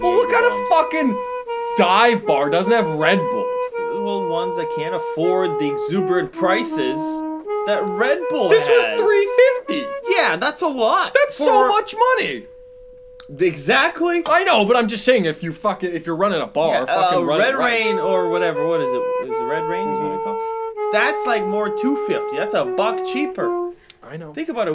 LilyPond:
\new Staff \with { instrumentName = "saxophone" } { \time 4/4 \tempo 4 = 81 b'2 ais'4 gis'8 ais'8 | b'4 ais'2 gis'4 | fis'8 e'8 dis'4 gis'4 b'4 | ais'8 b'8 cis''8 ais'8 b'2~ |
b'1~ | b'1 | a'4 b'4 a'2 | gis'2~ gis'8 fis'4 f'8 | }